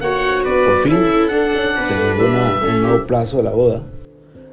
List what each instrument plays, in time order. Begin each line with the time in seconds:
0.00 tuba A#3, viola F#4 C#5, oboe F#5
0.44 tuba B3, viola B4, oboe D5
0.87 tuba C#4, viola E4 A4, oboe E5
1.27 viola D4, tuba D4, oboe F#5
1.54 tuba C#4
1.76 tuba B3, viola B4
1.95 tuba A3
2.17 tuba G3, oboe E5
2.60 tuba A3, viola C#4 A4
2.82 viola G4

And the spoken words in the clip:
Por fin, se fijó un nuevo plazo de la boda.